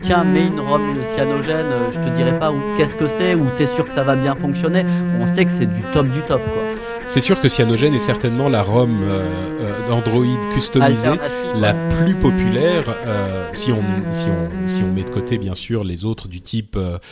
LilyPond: \new Staff \with { instrumentName = "cello" } { \time 4/4 \tempo 4 = 124 fis4 gis4 a4 b4 | e4 gis4 a4 b4 | c'4 f2. | c'8 ais8 a4 ais8 b8 c'8 ais8 |
gis4 ais4 dis2 | b8 ais8 gis4 ais4 b4 | e4 fis4 gis8 ais8 b8 ais8 | gis8 fis8 e4 fis4 b,4 | }